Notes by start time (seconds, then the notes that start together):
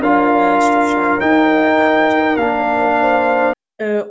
0.00 D4 F4 A#4 F5
1.20 D#4 G5
2.36 A#3 D4 F5
3.00 C5